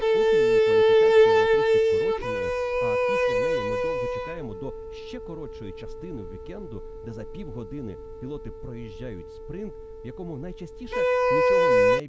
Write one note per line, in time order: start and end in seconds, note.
0.00 2.18 A4
2.21 4.37 B4
4.37 10.92 A4
10.92 12.00 B4